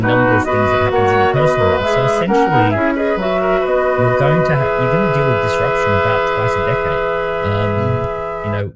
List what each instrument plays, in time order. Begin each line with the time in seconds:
0.00 bassoon B2, clarinet D#4, oboe F#4, flute B4
0.44 bassoon B3, clarinet F#4, oboe B4, flute D#5
0.90 bassoon A#3, oboe C#5, flute F#5
1.33 bassoon B3, oboe B4, flute D#5
1.58 bassoon A#3
1.78 bassoon G#3, clarinet G#4, flute E5
2.26 bassoon A#3, clarinet C#4, oboe A#4, flute F#5
2.49 bassoon B3, clarinet D#4
2.69 bassoon C#4, clarinet E4, oboe G#4, flute E5
2.95 clarinet G#4, oboe B4, flute D#5
3.16 bassoon F#3, clarinet F#4, flute E5
3.40 oboe A#4
3.60 bassoon B3, oboe B4, flute D#5
4.53 bassoon E3, clarinet G#4, flute E5